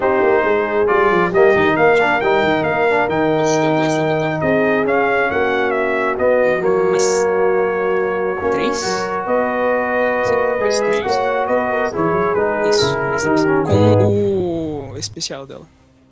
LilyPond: <<
  \new Staff \with { instrumentName = "trumpet" } { \time 4/4 \tempo 4 = 136 c''2 d''4 dis''4 | f''4 g''4 f''4 g''4~ | g''2 dis''4 f''4 | fis''4 e''4 dis''4 cis''4~ |
cis''1~ | cis''4 dis''2.~ | dis''8 e''8 fis''4 dis''4 cis''4 | b'4 ais'2 gis'4 | }
  \new Staff \with { instrumentName = "horn" } { \time 4/4 g'4 gis'2 g'4 | ais'1~ | ais'2 gis'2 | fis'1~ |
fis'1 | ais'4 b'2.~ | b'4 cis''4 b'8 ais'8 gis'4~ | gis'2 g'4 dis'4 | }
  \new Staff \with { instrumentName = "trombone" } { \time 4/4 dis'2 f'4 ais8 dis'8~ | dis'8 d'8 dis'4. d'8 dis'4~ | dis'2. cis'4~ | cis'2 b4 ais4~ |
ais2. cis'4 | fis'1 | gis'4 fis'2 e'4 | dis'4 e'4 dis'8 cis'8 b4 | }
  \new Staff \with { instrumentName = "tuba" } { \time 4/4 c'8 ais8 gis4 g8 f8 g8 dis8 | ais4 g8 dis8 ais4 dis4~ | dis2 c'4 cis'4 | ais2 b4 fis4~ |
fis2. ais4 | fis4 b2~ b16 ais8. | gis4 ais4 b4 e8 fis8 | gis4 cis4 dis4 gis,4 | }
>>